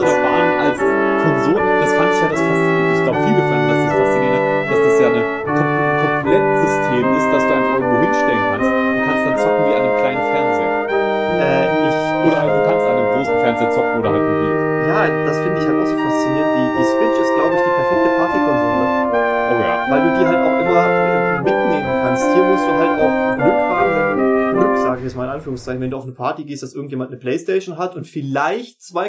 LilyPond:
<<
  \new Staff \with { instrumentName = "trumpet" } { \time 4/4 \tempo 4 = 77 b'4 a'4 d''4 e''4 | fis''4 e''2 d''4 | b'4 c''4 d''4 dis''4 | f''2 g''2 |
f''2 dis''2~ | dis''8 ais''2 a''4.~ | a''8 g''4. f''4. g''8~ | g''2 f''4 dis''8 d''8 | }
  \new Staff \with { instrumentName = "horn" } { \time 4/4 fis'4 e'4 a'4 g'4 | fis'4 b'4 a'2 | g'1 | c''4 ais'2~ ais'8 c''16 d''16 |
c''4 ais'2.~ | ais'8 dis''4 c''2 d''8~ | d''4. c''2 b'8 | c''4 b'8 c''8 d''8 b'8 g'4 | }
  \new Staff \with { instrumentName = "trombone" } { \time 4/4 d'4 cis'4 d'4 cis'4 | d'2 cis'4 fis'4 | d'4 dis'4 d'4 c'8 dis'8~ | dis'4 d'4 dis'2~ |
dis'4 d'4 g'2~ | g'2~ g'8 f'4.~ | f'4. e'4 a'4 d'8 | e'8 f'4 dis'8 d'8 g'4 f'8 | }
  \new Staff \with { instrumentName = "tuba" } { \time 4/4 b4 g4 fis4 e4 | d4 g4 a4 d4 | g4 c'4 b4 c'4 | gis2 g8 f8 dis4 |
gis4 ais4 dis2 | dis'4. e'4 f'8 e'8 d'8 | c'8 ais4 c'4 f4 g8 | c'8 d'4 c'8 b8 g8 c'4 | }
>>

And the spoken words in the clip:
oder Bahn als Konsole. Das fand ich ja das fast, ich glaube, viele fanden das das Faszinierende, dass das ja eine, ein Komplettsystem ist, das du einfach irgendwo hinstellen kannst und kannst dann zocken wie an einem kleinen Fernseher. Äh, ich, oder halt, du kannst an einem großen Fernseher zocken oder halt mobil so. Ja, das finde ich halt auch so faszinierend. Die, die Switch ist, glaube ich, die perfekte Partykonsole. Oh ja. Weil du die halt auch immer äh, mitnehmen kannst. Hier musst du halt auch Glück haben, wenn du Glück, sage ich jetzt mal in Anführungszeichen, wenn du auf eine Party gehst, dass irgendjemand eine Playstation hat und vielleicht zwei